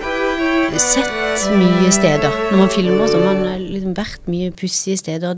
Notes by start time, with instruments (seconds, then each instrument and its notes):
0.00 cello E4, viola G4, violin B4 G5
0.37 viola E4, violin C#5
0.70 cello B3, viola B4, violin D5 F#5
1.09 cello A3
1.41 cello G3, violin E5
2.09 cello A3, viola A4, violin C#5
2.61 viola G4
2.82 cello D3, viola F#4, violin A4 D5